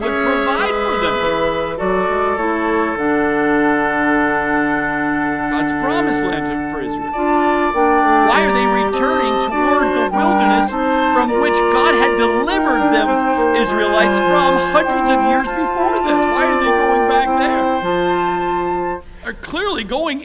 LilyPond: <<
  \new Staff \with { instrumentName = "flute" } { \time 4/4 \tempo 4 = 101 e''2. d''4 | cis''4 fis''2.~ | fis''2.~ fis''8 a''8~ | a''4 g''4 ais''4 a''4~ |
a''4 g''4 a''4 ais''4~ | ais''4 g''2 gis''4~ | gis''4 g''4 a''2 | g''2 a''2 | }
  \new Staff \with { instrumentName = "oboe" } { \time 4/4 cis''4 b'2 a'4~ | a'1~ | a'1 | d''2. dis''4 |
d''8 c''8 ais'4 c''4 d''4~ | d''4 ais'4 c''2~ | c''2. d''4~ | d''4 c''2. | }
  \new Staff \with { instrumentName = "clarinet" } { \time 4/4 gis'2. fis'4 | e'4 d'2.~ | d'1 | f'4 d'4 g'2 |
fis'4 d'4 dis'4 f'4~ | f'4 dis'2 f'4~ | f'4 e'4 f'2~ | f'4 e'4 f'2 | }
  \new Staff \with { instrumentName = "bassoon" } { \time 4/4 cis'4 gis4 e4 fis8 gis8 | a4 d2.~ | d1 | d'4 ais8 a8 g4 c'4 |
d'4 g4 c'4 ais4~ | ais4 dis'8 d'8 c'8 ais8 gis8 g8 | f4 c'4 f'8 e'8 d'8 c'8 | ais4 c'4 f2 | }
>>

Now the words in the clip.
would provide for them here. God's promised land for Israel. Why are they returning toward the wilderness from which God had delivered those Israelites from hundreds of years before this. Why are they going back there? Are clearly going